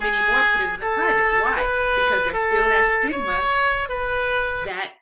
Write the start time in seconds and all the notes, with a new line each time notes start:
0.00 G#4
0.81 A4
1.57 B4
2.32 A4
3.11 C#5
3.89 B4